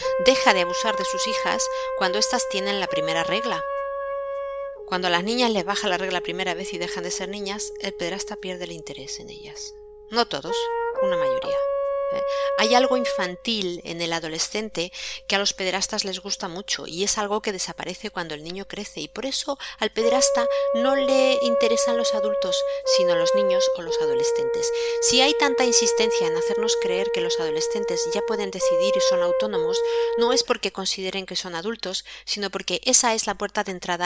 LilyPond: \new Staff \with { instrumentName = "horn" } { \time 4/4 \tempo 4 = 63 c''2. cis''4~ | cis''4 gis'2.~ | gis'2. ais'8 c''8 | cis''2 c''2~ |
c''1~ | c''4 cis''2. | c''4 ais'2.~ | ais'2 c''4 ais'4 | }